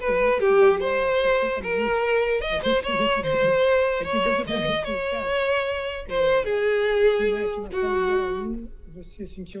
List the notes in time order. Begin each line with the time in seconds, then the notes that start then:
0.00 B4
0.40 G4
0.80 C5
1.63 A#4
2.41 D#5
2.62 C5
2.82 C#5
3.23 C5
4.04 C#5
4.46 D#5
4.84 C#5
6.09 C5
6.44 G#4
7.72 F#4